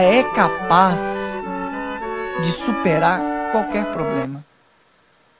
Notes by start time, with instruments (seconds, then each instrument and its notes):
0.00 bassoon D3, clarinet F#4, oboe D5, flute A5
0.30 bassoon E3, clarinet G4
0.56 bassoon F#3, clarinet A4, flute F#5
0.85 bassoon G3, clarinet G4, oboe B4, flute G5
1.13 flute A5
1.29 clarinet F#4
1.42 bassoon F#3, clarinet C#4, oboe A4
1.71 bassoon G#3, oboe B4
1.98 bassoon A3, clarinet F#4, oboe C#5
2.32 bassoon B3
2.56 bassoon C#4, clarinet E4, oboe D5, flute G#5
2.87 oboe E5
3.13 clarinet D4, bassoon D4, oboe A4, flute F#5
3.67 bassoon G#3, oboe B4, flute E5
3.97 bassoon A#3, clarinet C#4, oboe C#5